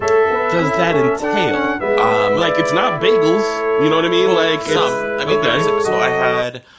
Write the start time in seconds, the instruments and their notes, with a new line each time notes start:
0.00 tuba A3, trombone A4, horn C#5, trumpet E5
0.30 tuba B3, horn B4
0.59 tuba C#4, trombone E4, horn A4
0.90 tuba A3, trombone C#4
1.19 tuba D4, trombone D4, trumpet F#5
1.51 trombone C#4
1.79 tuba G#3, trombone B3, horn B4, trumpet E5
2.40 trombone E4, trumpet D5
2.98 tuba A3, horn A4, trumpet C#5
4.66 tuba G#3, horn B4, trumpet B4
5.25 tuba A3, horn A4, trumpet C#5
5.56 tuba G#3
5.83 tuba F#3, trombone F#4, trumpet D#5